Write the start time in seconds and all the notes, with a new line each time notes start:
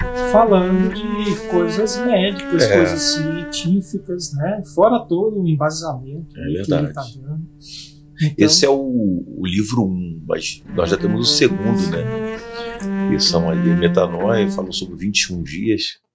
0.01 B3
0.46 F#3
0.93 G#3
1.36 A3
1.80 B3
2.30 C#4
2.75 D4
3.66 D3
10.74 E3
10.99 F3
11.21 D3
11.47 G3
11.93 A3
12.38 A#3
12.79 G3
13.28 F3
14.20 G3